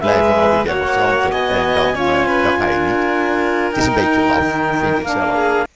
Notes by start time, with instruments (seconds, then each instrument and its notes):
0.00 cello G#3, saxophone G#4, violin B4, clarinet E5
0.66 cello A#3, saxophone F#4, violin C#5, clarinet F#5
1.31 cello B3, violin D#5, clarinet G#5
1.94 cello C#4, saxophone F4, violin C#5
2.26 violin B4
2.58 cello D4, violin A#4
3.71 cello D#4, saxophone D#4, clarinet G5
4.39 cello D#3
5.02 cello A#3, saxophone D4, clarinet F5
5.34 violin G#4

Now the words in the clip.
blij van al die demonstranten. En dan, dan ga je niet. Het is een beetje laf, vind ik zelf.